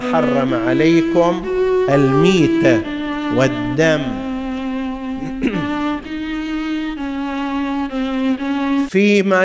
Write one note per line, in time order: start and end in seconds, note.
0.00 0.46 B3
0.48 1.42 E4
1.43 1.90 F#4
1.90 2.37 G4
2.38 2.83 E4
2.83 3.78 D4
3.78 5.52 C4
5.52 6.00 D4
6.05 6.96 D#4
6.96 7.89 C#4
7.89 8.36 C4
8.38 8.85 C#4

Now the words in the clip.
حرم عليكم الميته والدم. فيما